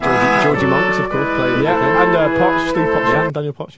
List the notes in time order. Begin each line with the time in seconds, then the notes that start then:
0.00 E3 B3 G#4 E5
0.53 F#3 F#4 A4 D5
1.10 G#3 E4 B4
1.64 A3 A4 C5
2.18 E3 G#4 B4
2.73 A3 A4 C5